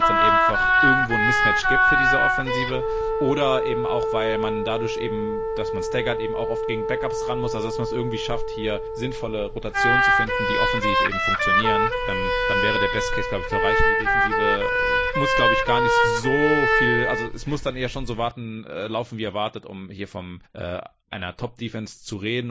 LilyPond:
\new Staff \with { instrumentName = "oboe" } { \time 4/4 \tempo 4 = 111 e'4 fis'4 gis'4 fis'4~ | fis'8 b'8 a'2.~ | a'1~ | a'1~ |
a'2 g'4 b'4 | c''8 e''8 d''8 a'8 b'2~ | b'4 a'4 g'8 a'8 b'4 | c''4 ais'4 a'2 | }